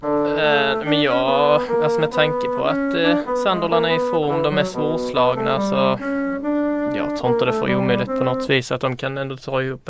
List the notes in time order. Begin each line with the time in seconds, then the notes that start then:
0.02 D3
0.41 A3
0.84 D4
1.07 C#4
1.24 B3
1.67 A#3
2.11 B3
2.64 C#4
3.02 D4
3.25 B3
3.49 G#3
3.69 A#3
3.87 B3
4.21 D3
4.28 E3
4.50 F#3
4.72 B2
5.13 B3
5.34 A3
5.54 G3
5.99 C#4
6.42 D4
7.23 A#3
7.45 A3
7.65 G3
8.06 C4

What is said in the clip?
Eh, men ja, alltså med tanke på att eh, Sunderland är i form, de är svårslagna så jag tror inte det får omöjligt på något vis att de kan ändå ta upp